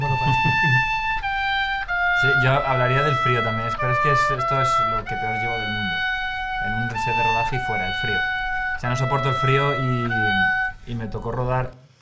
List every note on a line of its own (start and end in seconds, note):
0.00 1.22 A5
1.22 1.85 G5
1.87 2.50 F5
2.54 3.78 E5
3.78 4.38 D5
4.38 5.01 E5
5.06 6.94 F#5
6.94 7.52 A5
7.52 8.78 F#5
8.83 10.09 E5
10.09 10.72 F#5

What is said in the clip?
monopatín. Sí, yo hablaría del frío también, pero es que es- esto es lo que peor llevo del mundo. En un set de rodaje y fuera, el frío. O sea, no soporto el frío y, y me tocó rodar.